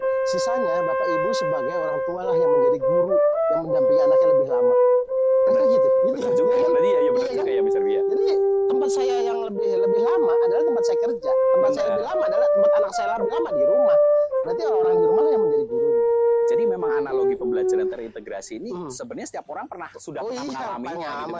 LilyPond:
\new Staff \with { instrumentName = "horn" } { \time 4/4 \tempo 4 = 107 c''1 | b'4 c''8 d''8 e''8 c''4. | b'4 c''2 b'4~ | b'4 g'2.~ |
g'4 ais'2. | c''4 d''8 dis''8 d''4 f''8 ais'8 | d''4. c''16 ais'16 a'2 | ais'2 a'8 g'8 fis'4 | }